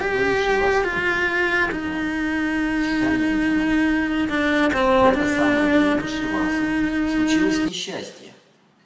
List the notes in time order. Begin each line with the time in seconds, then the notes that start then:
0.00 G4
0.84 F4
1.71 D#4
4.29 D4
4.73 C4
5.14 D4
6.00 D#4